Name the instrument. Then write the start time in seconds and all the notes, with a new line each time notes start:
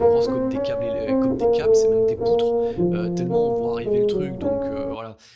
tuba
0.00 A#3
0.26 C4
0.54 C#4
1.07 C4
1.40 A#3
1.62 A3
2.20 A#3
2.77 F3
3.29 A#3
3.84 G#3
4.12 F#3
4.41 C#4